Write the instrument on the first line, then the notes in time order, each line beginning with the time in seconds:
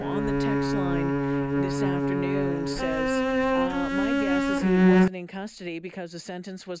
cello
0.00 C#3
2.78 C4
3.70 C#4
4.61 F#3